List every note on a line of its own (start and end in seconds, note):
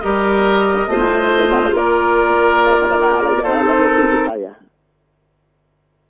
0.00 0.86 G3
0.00 0.87 G4
0.00 0.89 A#4
0.00 1.71 D#5
0.86 1.72 A3
0.86 3.46 F4
0.86 1.75 C5
1.72 3.44 A#3
1.72 3.43 A#4
1.72 3.44 D5
3.43 4.30 C4
3.43 4.30 D#4
3.43 4.28 A4
3.43 3.86 C5
3.86 4.28 A#4